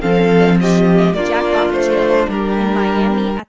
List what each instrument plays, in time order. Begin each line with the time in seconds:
0.00 cello F3, viola C4, violin A4 F5
0.60 violin G4 D#5
1.13 cello A#3, viola D4, violin F4 D5
1.70 cello A3, violin C5
2.27 cello G3, violin G4 A#4